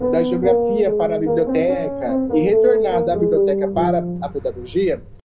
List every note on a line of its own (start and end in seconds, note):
0.00 0.42 B3
0.43 0.84 A#3
0.84 1.26 G#3
1.26 1.46 A#3
1.46 1.67 C4
1.68 2.08 C#4
2.08 2.29 C4
2.29 2.50 A#3
2.50 2.90 A3
2.90 3.11 A#3
3.14 3.33 G#3
3.33 3.75 G3
3.76 4.18 F3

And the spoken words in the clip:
da geografia para a biblioteca e retornar da biblioteca para a pedagogia,